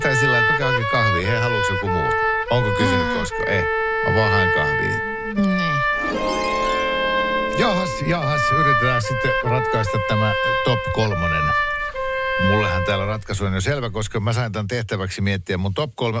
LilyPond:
\new Staff \with { instrumentName = "oboe" } { \time 4/4 \tempo 4 = 146 a'4. b'8 cis''4 b'4~ | b'8 a'4. b'2 | a'1~ | a'4 d''2 c''4~ |
c''1 | d''2 c''4 a'4 | c''2. d''4~ | d''4 c''2. | }